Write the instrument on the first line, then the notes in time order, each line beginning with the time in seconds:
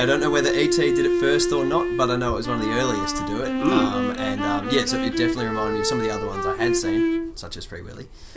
viola
0.00 F4
2.43 D4
3.43 C4
3.90 B3
4.15 C4
4.37 D4
4.63 B3
4.87 C4
5.12 E4
5.36 A4
6.34 G4
6.59 F4
6.82 E4